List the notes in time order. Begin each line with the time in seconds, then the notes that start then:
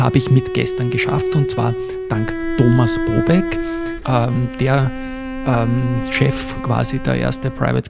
0.00 F#4
2.11 E4
4.04 D4
4.27 C4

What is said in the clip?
habe ich mit gestern geschafft und zwar dank Thomas Bobeck, ähm, der ähm, Chef quasi der erste Private